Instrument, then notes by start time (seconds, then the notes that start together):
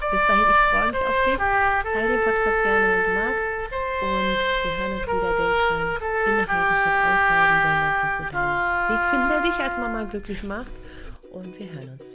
oboe
0.00 D5
0.92 C5
1.38 G4
1.84 A4
3.71 C5
5.07 A#4
6.00 A4
6.47 G4
8.32 F4